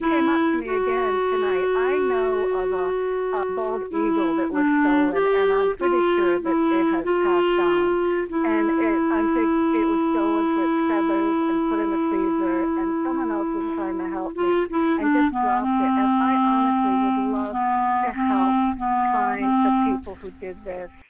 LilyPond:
\new Staff \with { instrumentName = "clarinet" } { \time 4/4 \tempo 4 = 96 e'4 fis'2.~ | fis'2~ fis'16 e'4 d'8.~ | d'16 g'4 f'4 e'4 f'8.~ | f'4~ f'16 e'2~ e'8.~ |
e'1~ | e'2. f'8 e'8 | d'8 b8 c'2. | b4 c'4 b4 c'4 | }